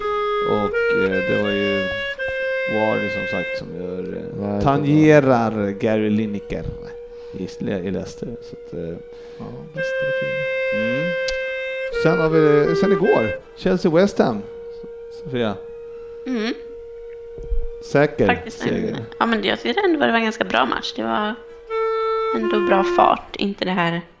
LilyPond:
\new Staff \with { instrumentName = "clarinet" } { \time 4/4 \tempo 4 = 83 gis'4 ais'8 c''8 cis''4 c''4~ | c''4 ais'2.~ | ais'1~ | ais'4. c''2~ c''8~ |
c''8 ais'8 gis'8 g'8 c''8 ais'4.~ | ais'1~ | ais'1~ | ais'2 a'4 f'4 | }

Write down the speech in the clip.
Och eh, det var ju Vardy som sagt som gör, eh, tangerar Gary Lineker i, i Leicester. Så att, eh, ja, Leicester är fin. mm. Sen har vi, sen igår, Chelsea-West Ham. Sofia, Mm, säker faktiskt seger. en, ja, men jag tyckte ändå det var en ganska bra match. Det var ändå bra fart, inte det här